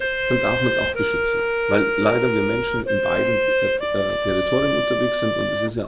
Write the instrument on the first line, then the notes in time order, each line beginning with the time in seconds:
clarinet
0.00 C5
0.94 A#4
2.85 C5
3.79 D5